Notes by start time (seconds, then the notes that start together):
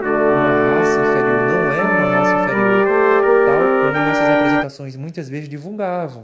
0.00 D3 A3 F#4 D5
1.77 F#3 D4 A4
2.48 G3 G4 A#4
2.85 A3 C5
3.22 A#3 A#4
3.57 C4
3.93 D4 G5